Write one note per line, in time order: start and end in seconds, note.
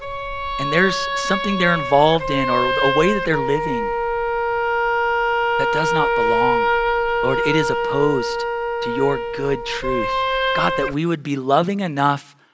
0.00 2.18 C#5
2.19 3.28 C5
3.30 9.81 A#4
9.81 10.90 C5